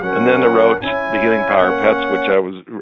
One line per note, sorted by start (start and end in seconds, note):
0.00 0.78 F#3
0.00 0.80 C#4
0.00 0.81 A#4
0.00 0.80 F#5
0.80 1.60 C#4
0.80 1.57 E4
0.80 2.34 C#5
0.80 1.56 G#5
1.56 2.34 A#3
1.56 2.34 C#4
1.56 2.34 F#5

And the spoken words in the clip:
And then I wrote The Healing Power of Pets, which I was